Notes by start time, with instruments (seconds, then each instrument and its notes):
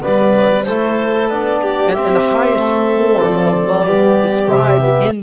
0.00 double bass G3, trombone B3, violin B4, clarinet D5
0.63 double bass A3, trombone E4, violin A4, clarinet C5
1.28 double bass B3, trombone D4, clarinet D5
1.61 violin G4
1.93 trombone C4, double bass C4, clarinet E5
2.55 double bass A3, violin A4
3.22 double bass F3, clarinet D5
3.84 double bass G3, trombone B3, violin G4
4.46 double bass C3, trombone C4, clarinet E5
4.78 trombone B3